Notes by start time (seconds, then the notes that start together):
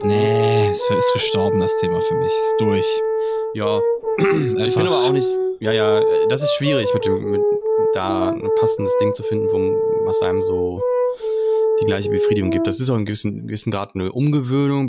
0.00 G#4
0.79 B4
1.19 A4
3.61 A#4
4.03 A4
4.17 G4
4.37 F#4
5.62 A4
6.39 D5
6.62 C#5
6.81 B4
7.00 A4
7.22 G#4
7.60 A4
8.03 E4
8.40 A4
8.77 B4
9.20 A4
10.77 B4
11.20 A4
12.01 G#4
12.40 E4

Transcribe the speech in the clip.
Nee, ist, ist gestorben, das Thema für mich. Ist durch. Ja. Ist ich bin aber auch nicht. Ja, ja, das ist schwierig, mit dem, mit, da ein passendes Ding zu finden, wo, was einem so die gleiche Befriedigung gibt. Das ist auch in gewissen, gewissen Grad eine Umgewöhnung.